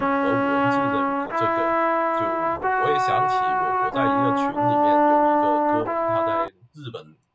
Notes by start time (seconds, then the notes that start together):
0.00 C#4
1.30 E4
2.63 F#4
3.92 C#4
4.54 D4
5.86 E4